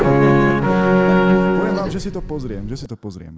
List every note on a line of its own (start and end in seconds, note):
0.00 0.62 C#3
0.00 0.62 G#3
0.00 0.61 F4
0.00 0.61 C#5
0.61 1.85 F#3
0.61 1.86 C#4
0.61 1.84 A#4